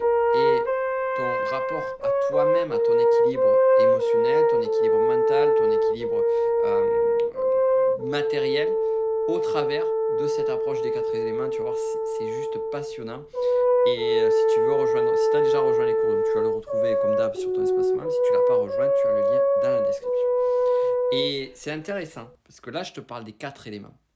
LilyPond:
\new Staff \with { instrumentName = "horn" } { \time 4/4 \tempo 4 = 90 ais'4 c''2 cis''8 c''8 | ais'4 c''4 ais'4 a'4~ | a'4 ais'2 c''4 | a'1~ |
a'1 | b'4 a'2.~ | a'4 cis''4 fis'4 b'4 | cis''2 b'2 | }